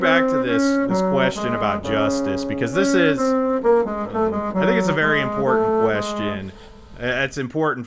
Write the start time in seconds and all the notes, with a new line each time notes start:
0.00 C4
0.45 C#4
0.88 F#3
1.35 G#3
1.82 C#3
2.71 C#4
3.16 C4
3.63 A#3
3.84 G#3
4.13 A3
4.30 G#3
4.53 F#3
5.01 G#3
5.45 A3
5.92 G#3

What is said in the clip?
back to this this question about justice, because this is um, I think it's a very important question. Uh, it's important